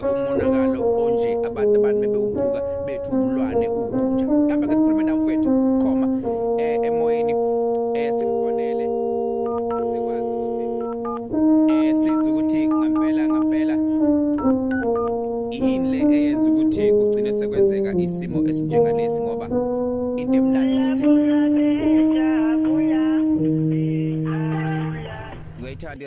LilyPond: \new Staff \with { instrumentName = "tuba" } { \time 4/4 \tempo 4 = 77 cis'8 c'8 ais4 gis4 cis'4 | c'8 ais8 c'8 d'8 dis'4 c'4 | ais1~ | ais2~ ais8 dis'4.~ |
dis'2 d'8 c'8 ais4 | c'8 d'8 dis'8 gis4 g8 f8 dis8 | ais4 b4 c'4 d'4 | dis'2 dis2 | }